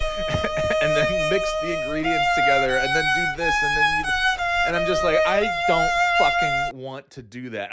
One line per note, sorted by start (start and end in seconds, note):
0.00 2.02 D#5
2.03 2.68 F5
2.68 3.35 F#5
3.39 4.03 G#5
4.03 4.37 F#5
4.38 4.72 F5
4.73 5.41 D#5
5.41 6.71 F5